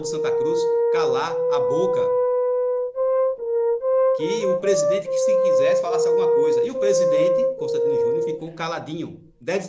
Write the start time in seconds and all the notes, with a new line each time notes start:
0.00 A#4
1.26 B4
2.94 C5
3.38 A#4
3.80 C5
4.18 A#4
4.39 C5
4.62 D5
5.05 C5
5.86 A#4
6.72 C5
7.58 A#4